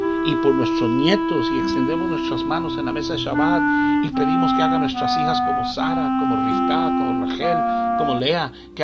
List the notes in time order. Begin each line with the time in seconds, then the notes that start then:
0.00 E4
3.30 D4
4.10 C4
4.91 B3
5.76 C4
7.39 A#3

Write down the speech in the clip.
y por nuestros nietos y extendemos nuestras manos en la mesa de Shabbat y pedimos que hagan nuestras hijas como Sara, como Rivka, como Rachel, como Lea, que